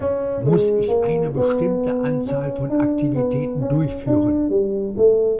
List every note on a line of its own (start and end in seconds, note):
0.00 0.44 C#4
0.44 0.88 G#3
0.88 1.33 A#3
1.36 2.26 B3
2.26 2.69 C#4
2.69 3.14 D4
3.14 3.59 B3
3.60 4.05 C#4
4.06 4.49 D4
4.49 4.94 G3
4.97 5.39 A3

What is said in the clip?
muss ich eine bestimmte Anzahl von Aktivitäten durchführen.